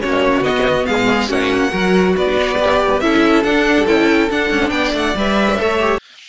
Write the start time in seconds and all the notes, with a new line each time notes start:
0.00 A#3 C#4 F#4 C#5
0.41 B3 D#5
0.85 G#3 G#4 F5
1.27 A#3 C#4 F#4 F#5
1.71 F#3 F#4 A#4
2.16 B3 B4 D5
2.60 G4
3.00 C#4 E4 A4 E5
3.43 D4 F#5
3.87 C#4 E4 G5
4.30 D4 F#5
4.50 C#4
4.69 B3 D5 G5
4.93 A3 F#5
5.15 G3 B4 E5
5.59 A3 A4 C#5
5.79 G4